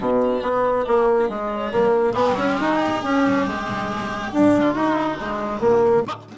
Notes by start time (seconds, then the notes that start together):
0.00 B2
0.42 B3
0.87 A#3
1.29 G#3
1.72 A#3
2.13 B3
2.37 C#4
2.60 D#4
3.03 C#4
3.46 G#3
4.32 D4
4.74 D#4
5.19 G#3
5.60 A#3